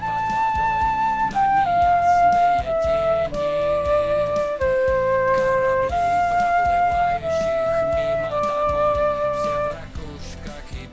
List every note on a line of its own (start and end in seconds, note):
0.00 1.30 A5
1.33 1.65 G5
1.65 2.63 F5
2.63 3.28 E5
3.30 4.59 D5
4.59 5.89 C5
5.89 7.19 F5
7.20 8.30 E5
8.30 9.76 D5